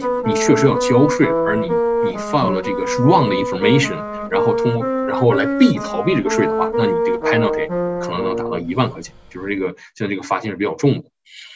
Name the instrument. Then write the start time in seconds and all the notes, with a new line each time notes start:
bassoon
0.00 B3
0.22 A3
0.71 B3
1.20 E3
1.67 A#3
2.12 G#3
2.40 F#3
2.62 B3
3.59 A#3
3.81 G#3
4.31 A#3
4.78 C4
5.27 C#4
5.74 G#3
6.24 A3
6.71 A#3
7.20 D#3
7.68 F3
8.14 A#2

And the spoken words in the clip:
你确实要交税，而你你 file 了这个是 wrong 的 information，然后通过然后来避逃避这个税的话，那你这个 penalty 可能能达到一万块钱，就是这个现在这个罚金是比较重的，